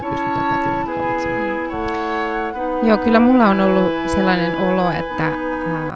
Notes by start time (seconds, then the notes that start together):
0.00 C#4 E4 C#5 A5
0.85 B3 G#4 G#5
1.68 A3 C#5 F#5
2.52 B3 D#4 B4
3.38 E3 E4 G#5
5.07 B3 D#4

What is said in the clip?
me pystytään tämä tilanne hallitsemaan. Mm. Joo, kyllä mulla on ollut sellainen olo, että äh,